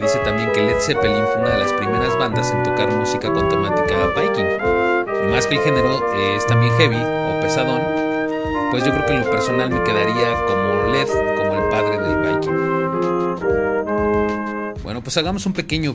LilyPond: <<
  \new Staff \with { instrumentName = "trumpet" } { \time 4/4 \tempo 4 = 130 e''2 fis''4 d''4 | cis''4 b'2 cis''4 | d''4. dis''8 f''4 dis''4~ | dis''4 d''2 g''4~ |
g''2 ais''4 g''4 | f''8 dis''8 d''8 dis''8 d''2 | dis''4 c''4 ais'4 c''4 | gis'4 ais'4 c''2 | }
  \new Staff \with { instrumentName = "horn" } { \time 4/4 cis''4 b'4 cis''4. b'8 | ais'4 fis'2 g'4 | a'4 g'4 f'4 ais'4 | c''4 ais'2.~ |
ais'2. dis''8 d''8 | c''8 ais'8 a'4 ais'2~ | ais'4. gis'8 g'2 | f'4 dis'2. | }
  \new Staff \with { instrumentName = "trombone" } { \time 4/4 gis'2 fis'4. g'8 | fis'8 e'8 d'2 e'4 | d'8 c'8 ais4 c'4 g'4 | f'2. dis'4~ |
dis'2~ dis'8 f'8 g'4 | c'4 f'2. | dis'2. c'4~ | c'4 ais4 gis2 | }
  \new Staff \with { instrumentName = "tuba" } { \time 4/4 cis'4 gis4 ais4 b4 | fis4 b,4 b4 e4 | fis4 g4 a4 g4 | a4 ais4 ais,4 dis4~ |
dis4 dis'4. d'8 c'8 ais8 | a8 g8 f4 ais4 gis4 | g4 gis4 dis4 e4 | f4 g4 gis2 | }
>>